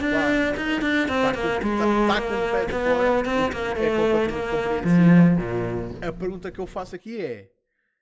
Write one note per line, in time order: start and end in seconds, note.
0.00 0.54 D4
0.56 0.81 D#4
0.81 1.08 D4
1.08 1.34 C4
1.34 1.60 A#3
1.62 2.14 G#3
2.14 2.67 A#3
2.71 3.25 B3
3.25 3.51 C4
3.52 3.75 A#3
3.75 4.29 A3
4.29 4.83 A#3
4.84 5.37 F3
5.37 5.91 A#2